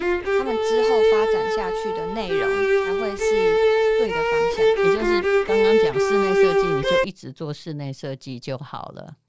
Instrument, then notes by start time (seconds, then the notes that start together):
violin
0.00 F4
0.24 G4
0.45 A4
2.27 G4
3.18 A4
4.08 A#4
4.56 A4
4.76 G4
5.01 F4
5.23 G4
5.47 A4
5.93 G4
6.83 C5